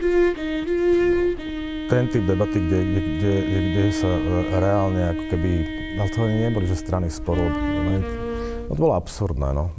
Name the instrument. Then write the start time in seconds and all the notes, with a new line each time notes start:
viola
0.00 F4
0.35 D#4
0.66 F4
1.38 D#4
7.31 D4
8.00 A#3